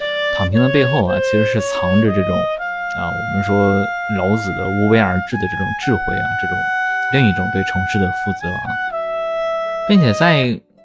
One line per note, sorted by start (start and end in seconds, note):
0.00 0.51 D5
0.52 1.03 C#5
1.05 1.56 C5
1.56 2.06 C#5
2.06 2.58 D#5
2.58 5.30 F5
5.31 5.81 G#5
5.81 8.40 F#5
8.40 8.65 G#5
8.65 8.91 F#5
8.91 9.93 E5
9.93 10.45 D#5